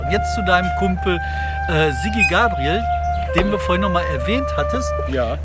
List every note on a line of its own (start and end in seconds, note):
0.00 0.92 F5
0.94 2.33 G5
2.35 3.27 F5
3.27 4.17 C5
4.17 5.09 D5